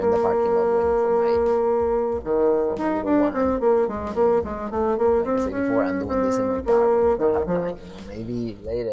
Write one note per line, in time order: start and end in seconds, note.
0.00 2.20 A#3
2.24 2.77 D#3
2.77 3.04 D#4
3.04 3.32 D4
3.33 3.60 C4
3.60 3.87 A#3
3.87 4.14 G#3
4.14 4.42 A#3
4.44 4.70 G#3
4.70 4.97 A3
4.97 5.24 A#3
5.24 5.50 C4
5.50 6.05 C#4
6.08 6.63 C4
6.65 7.18 A#3
7.18 7.45 D#3
7.46 7.73 F3